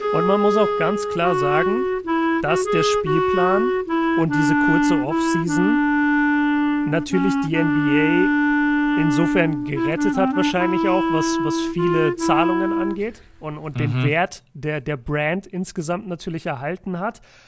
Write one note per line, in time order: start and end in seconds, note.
0.00 1.20 G#4
1.20 2.01 F#4
2.04 2.44 E4
2.44 2.64 F#4
2.64 3.03 G#4
3.03 3.84 F#4
3.85 4.25 E4
4.27 5.06 D4
5.06 5.45 E4
5.45 7.07 D4
7.08 7.48 C#4
7.51 9.72 D4
9.72 9.93 E4
9.93 10.12 D4
10.12 10.31 C4
10.31 10.51 D4
10.56 11.75 E4
11.75 12.15 F4
12.16 12.97 E4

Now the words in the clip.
Und man muss auch ganz klar sagen, dass der Spielplan und diese kurze Offseason natürlich die NBA insofern gerettet hat, wahrscheinlich auch, was, was viele Zahlungen angeht und, und mhm. den Wert der, der Brand insgesamt natürlich erhalten hat.